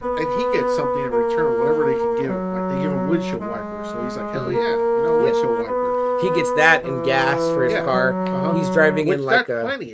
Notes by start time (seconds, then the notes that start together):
0.01 B3
1.10 A#3
2.27 F#3
3.39 G#3
4.52 A#3
5.66 B3
6.82 E3
7.91 F#3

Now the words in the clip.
And he gets something in return, whatever they can give him. Like they give him windshield wipers, so he's like, hell Mhm. yeah, you know, windshield wipers. He gets that and gas for his Yeah. car. Uh-huh. He's driving Which in like a plenty.